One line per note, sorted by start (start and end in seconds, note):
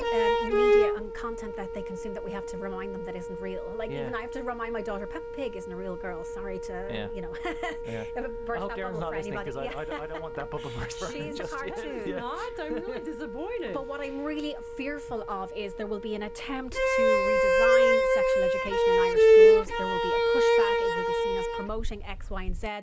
0.00 0.49 A#4
0.49 0.97 G#4
0.97 16.71 A#4
16.74 18.68 C5
18.68 19.14 A#4
19.14 19.63 A4
19.69 21.66 A#4